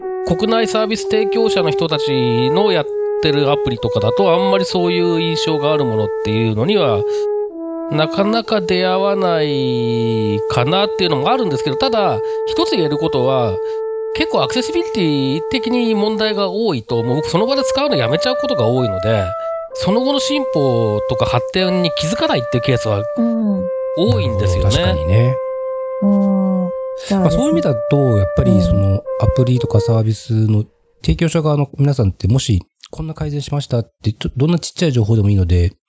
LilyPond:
\new Staff \with { instrumentName = "horn" } { \time 4/4 \tempo 4 = 64 fis'4 g'4 a'4 gis'4 | b'4 a'2 gis'4 | e'4 a'2.~ | a'1~ |
a'2 ais'8 c''8 d''4 | e''4 c''2 d''4~ | d''4 c''2.~ | c''4 d''2 c''8 ais'8 | }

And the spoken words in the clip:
国内サービス提供者の人たちのやってるアプリとかだと、あんまりそういう印象があるものっていうのには、なかなか出会わないかなっていうのもあるんですけど、ただ、一つ言えることは、結構アクセシビリティ的に問題が多いと、もう僕その場で使うのやめちゃうことが多いので、その後の進歩とか発展に気づかないっていうケースはうん。多いんですよね。確かにね。うん。まあそういう意味だと、やっぱりそのアプリとかサービスの提供者側の皆さんってもしこんな改善しましたって、ちょどんなちっちゃい情報でもいいので、